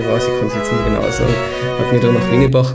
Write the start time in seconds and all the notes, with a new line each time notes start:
0.00 B3 F#4 B4 D#5
0.48 G#3 G#4 E5
0.99 A#3 F#4 C#5 F#5
1.26 E5
1.49 B3 D#5
1.76 B4
1.98 F#3 C#5
2.24 A#4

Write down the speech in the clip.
ich, war ich kann es jetzt nicht mehr genau sagen, hat mir da nach Winnebach